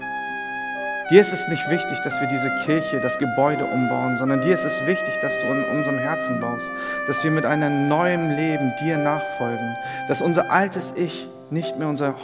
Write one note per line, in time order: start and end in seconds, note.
0.00 1.05 G#5
1.05 2.10 F#5
2.10 2.63 F5
2.66 3.20 D#5
3.20 4.26 F5
4.26 6.40 D#5
6.40 7.47 D5
7.48 10.68 G5